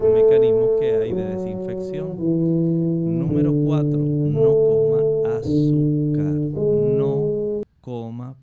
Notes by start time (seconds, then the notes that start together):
0.00 A3
1.09 F#3
2.18 E3
3.27 D3
4.33 A3
5.44 D3
6.55 G#3